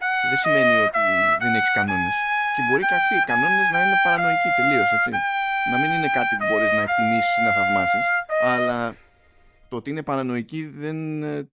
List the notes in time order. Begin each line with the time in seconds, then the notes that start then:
0.00 F#5
0.44 D#5
0.93 E5
1.40 F#5
1.87 G#5
2.81 G5
3.28 G#5
3.73 G5
4.18 F5
5.12 G5
6.40 D#5
6.87 F5
8.28 D#5